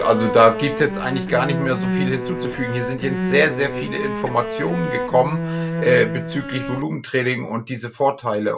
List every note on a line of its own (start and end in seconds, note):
0.01 0.42 B3
0.42 0.85 A3
0.85 1.06 G3
1.06 1.27 F#3
1.29 1.71 E3
1.71 2.11 F#3
2.11 2.54 B2
2.54 2.97 B3
3.01 3.42 F#3
3.42 3.83 B2
3.83 4.26 G#3
4.28 4.68 A3
4.68 5.10 B3
5.10 6.38 E3
6.38 6.81 C#4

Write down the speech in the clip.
Also da gibt's jetzt eigentlich gar nicht mehr so viel hinzuzufügen. Hier sind jetzt sehr, sehr viele Informationen gekommen äh, bezüglich Volumentraining und diese Vorteile.